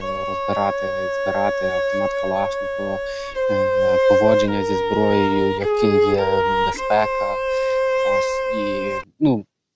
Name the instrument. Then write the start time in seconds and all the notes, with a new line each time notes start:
violin
0.00 C#5
3.34 C5
4.47 A#4
5.63 G#4
6.18 A#4
6.76 C5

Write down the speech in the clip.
розбирати, збирати автомат Калашникова, поводження зі зброєю, яке є безпека. Ось і ну,